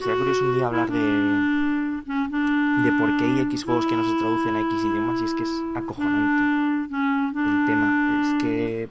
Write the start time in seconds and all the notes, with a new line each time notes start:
0.00 F#4
0.69 E4
0.88 D4
2.06 C#4
2.29 D4
3.63 E4
5.97 D4
6.88 C#4
7.32 D4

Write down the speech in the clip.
sería curioso un día hablar de de por qué hay X juegos que no se traducen a X idiomas y es que es acojonante el tema. Es que,